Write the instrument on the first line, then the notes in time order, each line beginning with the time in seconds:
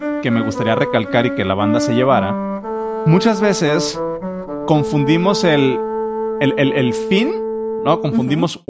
bassoon
0.00 D4
0.28 C#4
0.53 B3
1.02 C#4
1.57 D4
2.09 G3
2.62 A3
3.63 D3
3.92 E3
4.20 F#3
4.46 D3
4.71 A3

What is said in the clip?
que me gustaría recalcar y que la banda se llevara, muchas veces confundimos el, el, el, el fin, ¿no? Confundimos uh -huh.